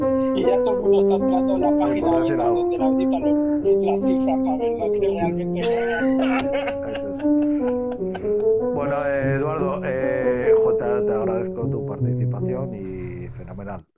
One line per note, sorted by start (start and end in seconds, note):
0.00 0.40 C4
0.42 0.82 B3
0.83 1.19 G3
1.19 1.59 C4
1.60 2.00 D4
2.01 2.41 E4
2.42 2.78 F4
2.78 3.18 C4
3.21 3.61 D4
3.63 4.01 G3
4.01 4.59 C4
4.59 4.79 A#3
4.79 4.98 G#3
4.98 5.18 G3
5.20 5.60 F3
5.61 5.99 A#3
5.99 6.39 C4
6.41 7.21 C#4
7.21 7.59 D4
7.59 7.98 B3
7.98 8.18 F#3
8.22 8.41 G#3
8.41 8.59 A3
8.59 8.79 B3
8.81 9.21 C#4
9.22 9.58 C#3
9.58 9.98 F#3
10.00 10.20 C#4
10.21 10.41 B3
10.43 10.82 A3
10.82 11.21 G#3
11.21 11.61 F#3
11.62 11.99 C#3
11.99 12.39 B2
12.40 12.80 F#3